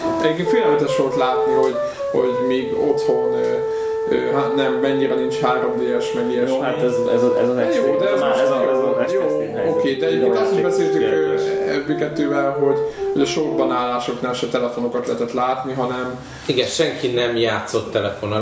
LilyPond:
\new Staff \with { instrumentName = "horn" } { \time 4/4 \tempo 4 = 139 e'4 a'4 c''8 b'8 a'4 | d''8 cis''8 b'4 a'2~ | a'1~ | a'2.~ a'8 b'8~ |
b'4. c''2~ c''8~ | c''2 b'4 g'4~ | g'2.~ g'8 f'8 | e'4 a'4 g'8 f'8 e'4 | }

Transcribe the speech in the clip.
egyébként félelmetes volt látni, hogy, hogy még otthon hát nem, mennyire nincs 3DS, meg ilyesmi. jó, hát ez, ez, az- ez az extrém, jó, de ez ez, a, ez, jó, a, ez jó, oké, de egyébként azt is beszéltük kérdés. ebből hogy, hogy a sorban állásoknál se telefonokat lehetett látni, hanem Igen, senki nem játszott telefonnal.